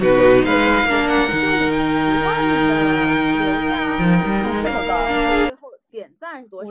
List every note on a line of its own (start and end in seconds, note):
0.00 0.44 B2
0.00 0.87 D#4
0.00 0.43 F#4
0.00 0.45 B4
0.45 0.84 G#3
0.45 0.87 B4
0.45 1.08 F5
0.84 1.27 A#3
0.84 1.29 D4
0.84 5.27 A#4
1.08 1.71 F#5
1.29 3.98 D#3
1.29 5.06 D#4
1.71 4.62 G5
3.98 4.20 F3
4.25 4.44 G3
4.44 4.65 G#3
4.65 5.50 A#3
4.65 5.50 F5
5.08 5.50 D4
5.27 5.48 G#4